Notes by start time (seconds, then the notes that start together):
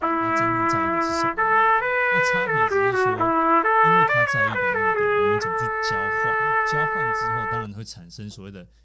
0.01 E4
1.37 A4
1.81 B4
2.46 A4
2.70 G4
2.93 F#4
3.19 E4
3.64 A4
4.08 D5
4.26 C#5
4.54 B4
4.74 A4
4.95 G#4
5.41 A4